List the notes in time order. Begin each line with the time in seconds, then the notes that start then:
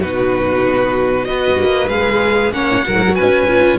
0.00 B2 D#4 F#4 B4
1.25 B3 F#4 B4 D#5
1.58 A#3
1.88 G#3 G#4 F5
2.51 A#3 C#4 C#5 F#5
2.86 F#3 F#4 A#4
3.14 C#4 B4 G#5
3.47 F4